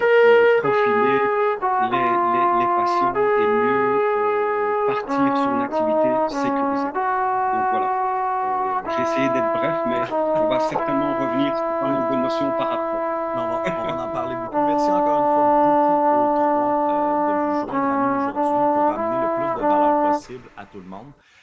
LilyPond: \new Staff \with { instrumentName = "trombone" } { \time 4/4 \tempo 4 = 95 ais'4 gis'4. fis'8 f'4~ | f'4 gis'2. | cis'4 dis'4 cis'4 fis'4~ | fis'2 e'2 |
dis'4 e'2.~ | e'2. d'4~ | d'1 | cis'4 d'4 e'4 d'4 | }